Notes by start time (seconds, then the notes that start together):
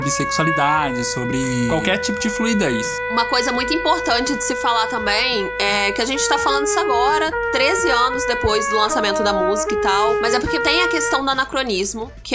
0.00 C#5
0.79 B4
6.13 A#4
6.48 G#4
7.31 A#4
8.08 B4
8.47 C#5
8.89 D#4
9.66 G#4
10.45 A#4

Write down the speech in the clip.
bissexualidade, sobre qualquer tipo de fluidez. Uma coisa muito importante de se falar também é que a gente tá falando isso agora, 13 anos depois do lançamento da música e tal. Mas é porque tem a questão do anacronismo, que